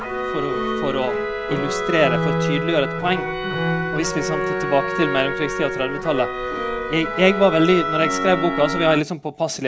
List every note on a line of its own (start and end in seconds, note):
0.00 0.50 B3
0.00 1.02 F#4
0.00 4.02 B4
0.00 1.01 D#5
0.53 1.00 A3
1.00 1.50 G#3
1.00 3.02 G#4
1.00 3.01 E5
1.53 2.01 F#3
2.01 3.01 E3
3.02 3.52 D#3
3.02 7.01 F#4
3.02 4.00 F#5
3.53 4.01 E3
4.00 6.01 F#3
4.00 6.02 A#4
4.00 6.00 C#5
6.01 6.51 B3
6.01 8.00 B4
6.01 7.02 D#5
6.54 7.02 A#3
7.01 8.01 G#3
7.01 8.00 G#4
7.01 9.00 E5
8.00 9.00 F#3
8.00 9.00 C#4
8.00 9.00 A#4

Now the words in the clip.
for å, for å illustrere, for å tydeliggjøre et poeng. Mm. Og hvis vi samt er tilbake til mellomkrigstida og 30-tallet jeg, jeg var veldig, når jeg skrev boka, så var jeg liksom påpasselig.